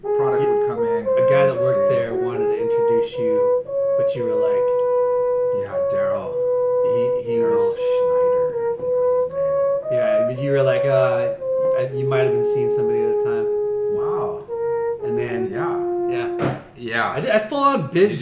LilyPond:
\new Staff \with { instrumentName = "horn" } { \time 4/4 \tempo 4 = 116 gis'4. ais'8 c''4 cis''4 | fis'8 gis'8 ais'4 b'4 cis''4 | b'2. cis''4 | b'2 ais'4 b'4~ |
b'8 ais'8 b'4 cis''4 dis''4 | cis''2 c''4 gis'4~ | gis'1 | ais'4 gis'8 fis'8 f'2 | }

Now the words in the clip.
product You- would come in A guy that worked there wanted to introduce you, but you were like, yeah daryl he he daryl was schneider i think was his name yeah, but you were like, uh, I- you might have been seeing somebody at a time, wow and then yeah yeah. yeah I, did, I full on binge.